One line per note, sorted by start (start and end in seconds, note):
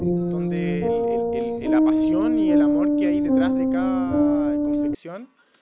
0.00 0.81 F3
0.81 1.63 A#3
1.64 2.46 D#4
2.46 3.27 D4
3.27 4.09 C4
4.10 4.92 D4